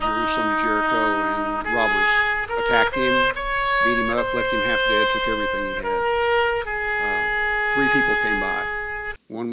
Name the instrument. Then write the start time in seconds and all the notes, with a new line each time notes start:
oboe
0.00 D#4
1.64 G#4
2.48 A#4
2.92 C5
3.35 C#5
4.16 C5
5.83 A#4
6.65 G#4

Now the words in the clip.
Jerusalem to Jericho, and robbers attacked him, beat him up, left him half dead, took everything he had. Uh, three people came by. One